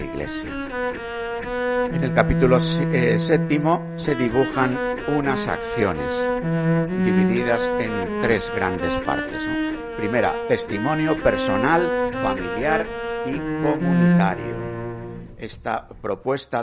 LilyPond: \new Staff \with { instrumentName = "cello" } { \time 4/4 \tempo 4 = 126 e'8 dis'8 cis'8 b8 ais4 b4 | e1~ | e8 e'8 dis'8 cis'8 b8 ais8 gis8 ais8~ | ais8 b4 e4 fis4 b8~ |
b8 ais8 gis8 ais4 c'8 d'8 dis'8~ | dis'8 ais2 dis'4 c'8~ | c'8 b4 c'8 ais8 a8 ais4 | dis4 f4 ais,2 | }